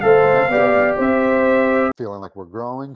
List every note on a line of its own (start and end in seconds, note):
0.00 0.48 A3
0.00 0.49 A4
0.00 0.50 C5
0.00 0.94 F5
0.48 0.95 B3
0.48 1.92 G4
0.48 0.96 D5
0.96 1.92 C4
0.96 1.91 C5
0.96 1.92 E5